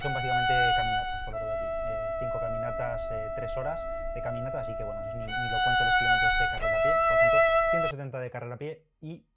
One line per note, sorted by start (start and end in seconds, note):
0.00 1.32 F#5
1.32 5.27 E5
5.27 6.59 F#5
6.61 7.91 E5